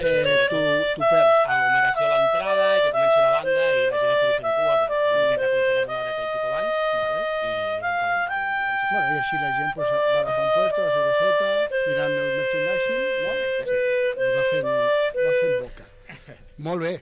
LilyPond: \new Staff \with { instrumentName = "clarinet" } { \time 4/4 \tempo 4 = 123 b'8 cis''8 d''4 e''4 fis''4 | e''4 d''4 e''4 c''4 | d''4 e''4 d''4 c''4 | dis''1 |
f''4 g''2. | d''4 dis''4 d''2 | c''1 | b'4 c''4 d''4 b'4 | }